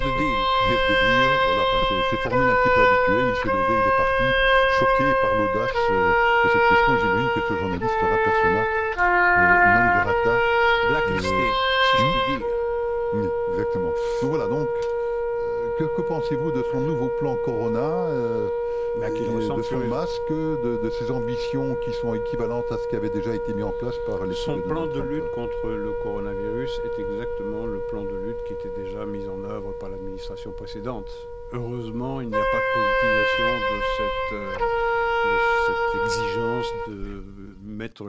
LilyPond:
\new Staff \with { instrumentName = "oboe" } { \time 4/4 \tempo 4 = 52 c''2 b'4 c''4~ | c''4 ais'4.~ ais'16 a'4 f'16~ | f'8. ais'4 c''4 ais'4~ ais'16~ | ais'1~ |
ais'1~ | ais'1~ | ais'1 | c''2 ais'2 | }